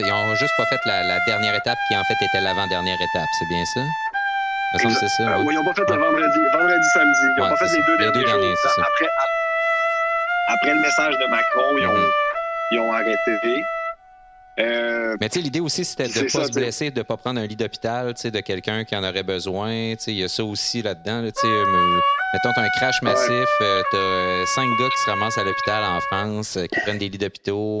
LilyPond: \new Staff \with { instrumentName = "trumpet" } { \time 4/4 \tempo 4 = 73 e''4 f''4 g''4 a''4~ | a''4 g''2 d''8 e''8 | f''4 e''4 d''4 e''4~ | e''8 f''4 e''8 d''4 e''4~ |
e''4 fis''2.~ | fis''1~ | fis''2 cis''4 fis''4 | d''4 cis''2. | }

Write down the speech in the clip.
ils n'ont juste pas fait la, la dernière étape qui, en fait, était l'avant-dernière étape. C'est bien ça? Me semble c'est ça. Euh, oui, ils n'ont pas fait Ouais. le vendredi, vendredi, samedi. Ils n'ont Ouais, pas fait les deux Les derniers deux jours. Après, ap- après le message de Macron, ils, ont, Mhm. ils ont arrêté. Euh, Mais tu sais, l'idée aussi, c'était de ne pas ça, se blesser, de ne pas prendre un lit d'hôpital, tu sais, de quelqu'un qui en aurait besoin. Tu sais, Il y a ça aussi là-dedans. là, tu sais, me- mettons, tu as un crash massif, tu as cinq gars qui se ramassent à l'hôpital en France, euh, qui prennent des lits d'hôpitaux